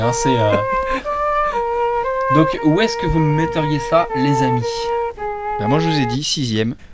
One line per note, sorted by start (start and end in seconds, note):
0.00 0.48 A#4
0.48 1.00 C5
1.04 1.52 D5
1.52 2.03 A#4
2.03 2.55 C5
2.56 4.08 A#4
4.08 4.60 A4
4.61 5.12 A#4
5.17 6.15 G#4